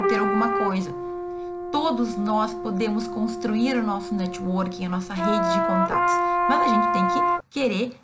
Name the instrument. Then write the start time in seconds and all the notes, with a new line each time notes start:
trombone
0.00 G4
0.72 F4
5.16 E4
5.93 F4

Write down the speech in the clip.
ter alguma coisa. Todos nós podemos construir o nosso networking, a nossa rede de contatos, mas a gente tem que querer